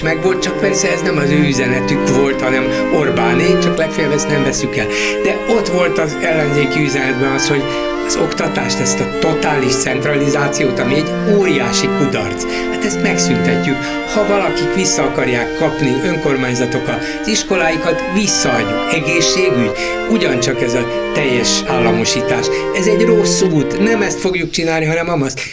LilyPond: <<
  \new Staff \with { instrumentName = "violin" } { \time 4/4 \tempo 4 = 79 c''2 b'4 c''4 | d''4 dis''4 c''2 | f''4 g''4 d''8 e''4.~ | e''4 d''2 e''4 |
f''1 | g''2. gis''4 | g''8 f''8 dis''4 f''8 dis''8 d''4 | dis''4 d''8 c''4. ais'4 | }
  \new Staff \with { instrumentName = "violin" } { \time 4/4 g'2~ g'8 f'8 dis'4 | gis'4 ais'4 gis'4. g'8 | f'4. e'8 f'4 ais'4 | a'8 g'8 f'2 g'4 |
f'4 a'4 ais'2~ | ais'2. c''4 | d''4 c''2 ais'4~ | ais'8 a'8 ais'4. a'8 f'4 | }
  \new Staff \with { instrumentName = "viola" } { \time 4/4 dis'2 d'4 c'4 | f'4 dis'2. | c'4 d'2. | cis'4 a4 ais2 |
c'2 d'8 dis'8 f'8 d'8 | dis'1 | d'4 g'4 f'2 | dis'8 f'8 g'4 f'8. dis'16 d'4 | }
  \new Staff \with { instrumentName = "cello" } { \time 4/4 c8 d8 dis8 f8 g4 gis4 | f4 g4 gis2 | a4 ais4. a8 g4 | a4 d4 g8 f8 g4 |
a4 f4 ais8 c'8 d'8 ais8 | dis'2 d'4 c'4 | b4 c'8 ais8 a4 ais8 gis8 | g8 f8 dis4 f4 ais,4 | }
>>